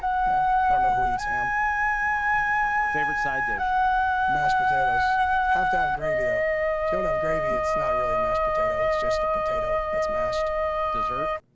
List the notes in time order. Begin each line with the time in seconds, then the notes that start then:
0.00 F#5
1.17 G#5
3.57 F#5
5.99 D#5